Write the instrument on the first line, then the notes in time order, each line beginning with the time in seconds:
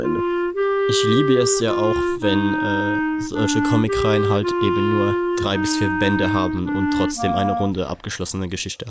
clarinet
0.00 F4
0.53 G4
1.65 F4
2.18 D#4
3.30 D4
3.85 G4
4.40 F4
5.49 D#4
6.61 D4
7.14 A#3